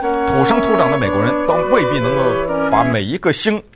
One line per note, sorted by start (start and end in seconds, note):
0.00 0.99 A#3
0.00 0.98 C#4
0.00 1.49 C#5
0.00 0.49 F#5
0.49 0.98 E5
1.00 1.98 B3
1.00 1.48 D4
1.00 1.99 D5
1.48 1.98 F#4
1.48 2.47 B4
1.98 2.93 E3
1.98 2.47 G4
1.98 2.47 C#5
2.47 2.93 C#4
2.47 2.70 A#4
2.47 2.71 D5
2.70 2.93 G#4
2.70 2.93 E5